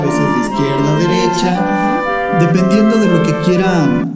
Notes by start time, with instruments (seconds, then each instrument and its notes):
0.00 bassoon D4, clarinet F4, oboe D5, flute A#5
0.50 bassoon E4, clarinet G4, oboe C5
1.01 clarinet F4, bassoon F4, flute A5
1.53 bassoon B3, clarinet D4, oboe D5, flute G5
2.03 clarinet G4, flute F5
2.54 bassoon C4, oboe C5, flute E5
3.01 bassoon F3, clarinet A4, flute D5
3.54 bassoon G3, clarinet G4, oboe B4
3.79 clarinet F4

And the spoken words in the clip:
veces de izquierda a derecha, dependiendo de lo que quiera,